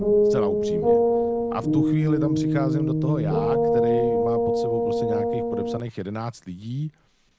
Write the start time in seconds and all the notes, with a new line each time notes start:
0.00 G#3
0.82 A#3
1.62 D#3
3.31 A#3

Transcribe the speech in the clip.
Zcela upřímně. A v tu chvíli tam přicházím do toho já, který má pod sebou prostě nějakých podepsaných 11 lidí